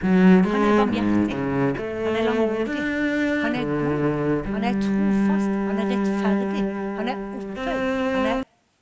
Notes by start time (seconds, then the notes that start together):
0.02 F#3
0.44 G#3
0.89 G#2
1.30 C#3
1.77 A3
2.66 D4
3.55 D3
4.44 G3
7.56 C4